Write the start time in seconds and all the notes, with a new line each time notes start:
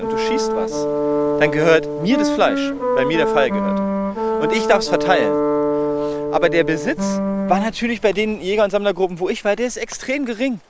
0.00 A3
0.68 D3
2.08 D4
2.39 C#4
2.78 B3
3.11 A3
3.47 G3
4.14 A3
4.84 D3
6.96 G3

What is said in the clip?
und du schießt was, dann gehört mir das Fleisch, weil mir der Pfeil gehörte. Und ich darf es verteilen. Aber der Besitz war natürlich bei den Jäger- und Sammlergruppen, wo ich war, der ist extrem gering.